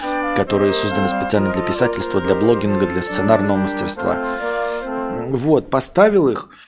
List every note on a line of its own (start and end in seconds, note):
0.00 0.44 B3
0.00 0.44 D4
0.00 0.46 D5
0.00 0.22 G5
0.22 0.44 F5
0.46 0.66 C4
0.46 0.86 G4
0.46 1.34 C5
0.46 0.89 D#5
0.66 0.88 A#3
0.86 1.08 A3
0.86 1.30 C4
0.86 1.33 F5
1.08 1.30 G3
1.34 1.77 F3
1.34 2.21 F4
1.34 1.54 A#4
1.34 1.75 D#5
1.54 1.76 A4
1.75 2.21 A#3
1.75 2.65 A#4
1.75 1.96 D5
1.99 3.06 C5
2.21 2.63 D#3
2.21 2.64 G4
2.63 3.07 F3
2.63 3.07 F4
2.63 3.54 A4
3.06 3.51 F#3
3.06 3.95 D4
3.06 3.50 D5
3.50 3.94 G3
3.50 3.95 G4
3.50 3.94 A#4
3.95 4.38 A3
3.95 4.40 C4
3.95 5.27 F4
3.95 4.39 C5
4.39 4.84 A#3
4.39 4.81 A#3
4.39 4.80 D5
4.80 5.29 A3
4.80 5.24 C4
4.80 5.24 C5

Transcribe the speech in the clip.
которые созданы специально для писательства, для блогинга, для сценарного мастерства. Вот, поставил их.